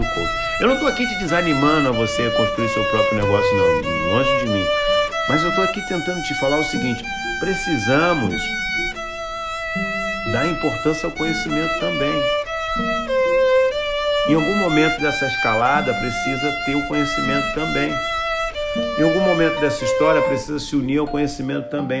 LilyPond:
\new Staff \with { instrumentName = "violin" } { \time 4/4 \tempo 4 = 94 e''4 fis''4 e''4 d''4 | cis''4 b'4 cis''4 d''4 | e''4 fis''2 g''4~ | g''4 fis''4 e''2~ |
e''4. fis''8 e''8 d''4 e''8~ | e''8 c''4 d''4 e''8 f''8 g''8~ | g''8 f''2 e''4 f''8 | e''4 d''2 c''4 | }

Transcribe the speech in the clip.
o coach. Eu não estou aqui te desanimando a você construir seu próprio negócio, não, longe de mim. Mas eu estou aqui tentando te falar o seguinte: precisamos dar importância ao conhecimento também. Em algum momento dessa escalada precisa ter o conhecimento também. Em algum momento dessa história precisa se unir ao conhecimento também.